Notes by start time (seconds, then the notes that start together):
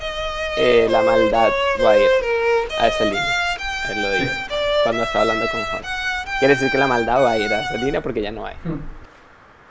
0.00 D#5
0.87 C5
1.34 C#5
1.77 C5
2.21 A#4
2.69 D#5
3.12 F5
3.58 G5
4.49 D5
4.91 E5
5.83 F#5
6.25 G5
7.15 F#5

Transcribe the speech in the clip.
eh, la maldad va a ir a esa línea. Él lo dijo Sí. cuando estaba hablando con Hulk. Quiere decir que la maldad va a ir a esa línea porque ya no hay. Hmm.